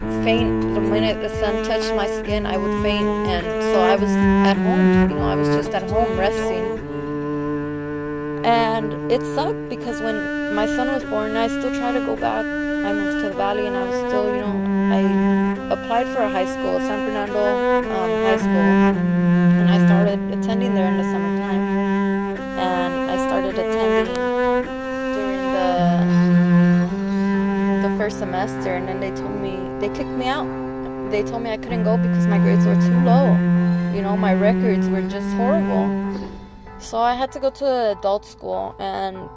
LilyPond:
\new Staff \with { instrumentName = "cello" } { \time 4/4 \tempo 4 = 53 a,4 a4 gis4 a8 g8 | fis8 d8 a4 d2~ | d8. d'4 cis'4 d'4 b16~ | b8. g4 c'4. b8 a16~ |
a16 g8 f4 g2 c'16~ | c'8. a8 b8 c'4 f4 g16~ | g8. c2.~ c16 | f2 fis4 g4 | }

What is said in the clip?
faint the minute the sun touched my skin. I would faint, and so I was at home. You know, I was just at home resting. And it sucked because when my son was born, I still tried to go back. I moved to the valley, and I was still, you know, I applied for a high school, San Fernando um, High School, and I started attending there in the summertime. And I started attending during the the first semester and then they told me they kicked me out. They told me i couldn't go because my grades were too low. You know my records were just horrible. So i had to go to adult school and